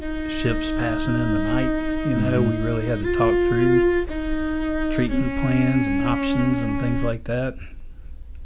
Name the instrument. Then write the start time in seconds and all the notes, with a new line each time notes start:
viola
0.00 D#4
3.03 F4
4.09 D#4
5.08 C#4